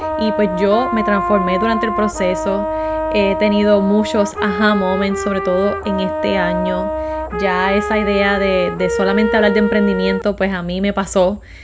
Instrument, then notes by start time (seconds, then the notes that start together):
trombone
0.00 D#4
0.70 F4
2.14 D#4
4.35 G#4
5.09 G4
5.83 D#4
7.30 G#4
8.78 A#4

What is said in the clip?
Y pues yo me transformé durante el proceso, he tenido muchos aha moments, sobre todo en este año, ya esa idea de, de solamente hablar de emprendimiento, pues a mí me pasó,